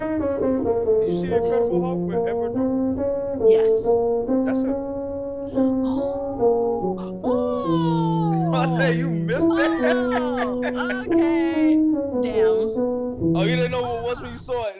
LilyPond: \new Staff \with { instrumentName = "tuba" } { \time 4/4 \tempo 4 = 141 dis'8 cis'8 c'8 ais8 a8 f8 ais4 | f4 ais4 c'4 cis'4 | a4 ais4 c'4 cis'4~ | cis'4 c'4 cis'4 ais4 |
fis4 b4 e2~ | e2 e'4 b4~ | b2 e'4 dis'4 | cis'8 b8 a4 b4 e4 | }